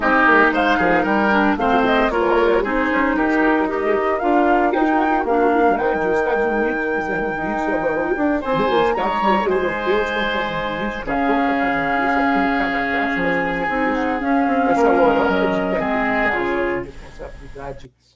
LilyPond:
<<
  \new Staff \with { instrumentName = "flute" } { \time 4/4 \tempo 4 = 114 dis''4 f''4 g''4 f''8 dis''8 | cis''4 c''4 ais'4 dis''4 | f''4 g''4 f''4 g''4~ | g''1 |
gis''4 ais''4 gis''2~ | gis''4 f''2.~ | f''4 gis''4. fis''8 f''4~ | f''4 dis''2 cis''4 | }
  \new Staff \with { instrumentName = "oboe" } { \time 4/4 g'4 c''8 gis'8 ais'4 c''4 | ais'4 gis'4 g'4 ais'4~ | ais'1~ | ais'1 |
c''4 cis''4 c''2~ | c''4 gis'2.~ | gis'1 | ais'2 gis'2 | }
  \new Staff \with { instrumentName = "clarinet" } { \time 4/4 dis'2~ dis'8 d'8 c'4 | f'4 dis'2 g'4 | f'4 dis'4 d'4 dis'4~ | dis'1~ |
dis'1~ | dis'4 cis'2.~ | cis'2 dis'4 cis'4~ | cis'2 c'4 f'4 | }
  \new Staff \with { instrumentName = "bassoon" } { \time 4/4 c'8 ais8 gis8 f8 g4 a4 | ais4 c'8 cis'8 dis'2 | d'4 dis'4 ais4 dis4~ | dis2 dis'4. d'8 |
c'8 ais8 gis8 g8 gis2~ | gis4 cis2.~ | cis4 f4 c'4 cis'8 c'8 | ais8 gis8 fis4 gis4 cis4 | }
>>